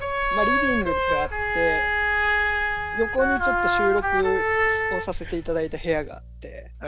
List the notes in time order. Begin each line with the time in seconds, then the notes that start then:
0.00 C#5
0.84 C5
1.31 G#4
3.18 F#4
3.39 F4
4.01 G4
4.23 A4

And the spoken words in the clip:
まあ、リビングがあって横にちょっと収録をさせていただいた部屋があってう。